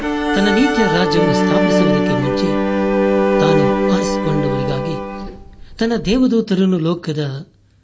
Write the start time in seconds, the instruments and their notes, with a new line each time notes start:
0.00 viola D4, cello D4, violin A4 F#5
1.13 cello F#3, violin D5
2.22 cello G3, violin G4 B4